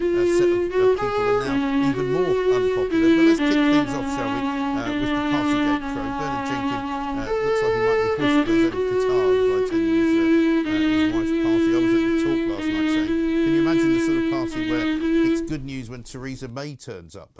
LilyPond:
\new Staff \with { instrumentName = "viola" } { \time 4/4 \tempo 4 = 124 f'4. fis'8 gis'4 cis'4 | fis'2 e'4 d'4 | cis'2 d'2 | cis'2. a'4~ |
a'4 d'8 e'8 fis'2 | e'2 dis'4 e'4~ | e'2 dis'4 e'4~ | e'2 dis'4 e'4 | }